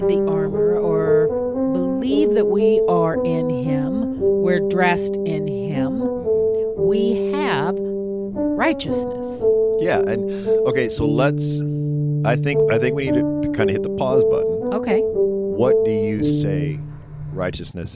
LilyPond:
\new Staff \with { instrumentName = "tuba" } { \time 4/4 \tempo 4 = 115 g4 gis4 a8 b8 c'4 | gis4 a4 b4 c'4 | g2. c'8 b8 | a4 g2. |
d'8 cis'8 b4 a4 g4 | a4 d2. | a4 d'4 g4 a4 | b8 a8 g4 a4 d4 | }